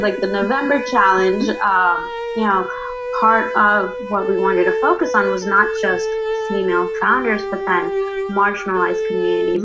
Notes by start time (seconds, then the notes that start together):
0.00 B4
1.67 A#4
2.51 B4
4.16 A4
5.00 B4
5.41 A4
7.06 G4
8.74 A4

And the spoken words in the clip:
like the November challenge, um, you know, part of what we wanted to focus on was not just female founders, but then marginalized communities